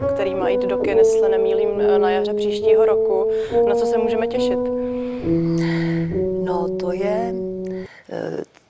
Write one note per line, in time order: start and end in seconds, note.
0.00 0.42 C#4
0.42 0.85 B3
0.89 1.74 A3
1.74 2.61 G#3
2.61 3.48 A3
3.51 4.35 A#3
4.35 5.22 B3
5.23 6.10 E3
6.11 7.85 F#3